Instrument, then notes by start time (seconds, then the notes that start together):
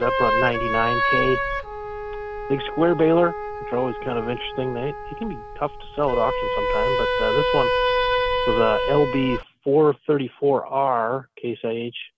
oboe
0.00 C5
0.53 C#5
1.63 G#4
6.06 B4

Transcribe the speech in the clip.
That brought 99k. Big square baler, which are always kind of interesting. They they can be tough to sell at auction sometime, but uh, this one was a LB 434R Case IH,